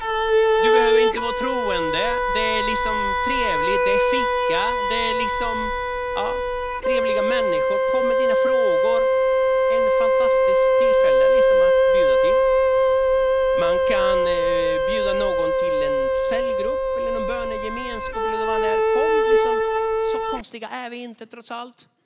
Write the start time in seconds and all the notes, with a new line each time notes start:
0.00 A4
1.16 B4
6.83 C5
18.11 A4